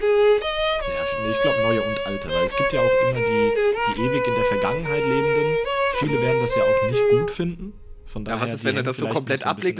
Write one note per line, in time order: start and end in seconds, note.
0.00 0.41 G#4
0.41 0.80 D#5
0.80 2.27 C#5
2.28 2.49 C5
2.50 2.71 C#5
2.71 3.13 C5
3.15 3.55 A#4
3.55 3.74 G#4
3.74 3.95 A#4
3.96 4.80 B4
4.83 5.65 A#4
5.65 5.94 C#5
5.94 6.04 B4
6.07 6.49 A#4
6.49 6.91 C5
6.91 7.33 G#4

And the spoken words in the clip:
Ja, nee, ich glaube neue und alte, weil es gibt ja auch immer die, die ewig in der Vergangenheit lebenden. Viele mhm. werden das ja auch nicht gut finden. Von Ja, daher, was ist, wenn er das so komplett ablegt?